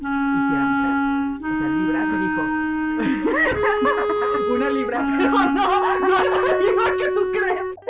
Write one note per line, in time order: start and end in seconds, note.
0.00 1.39 C#4
1.39 3.51 D#4
3.51 4.93 G#4
4.93 5.62 C#4
5.62 7.74 F#4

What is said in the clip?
Y si era mujer, o sea, Libra, sí dijo, una Libra, pero no, no es la Libra que tú crees,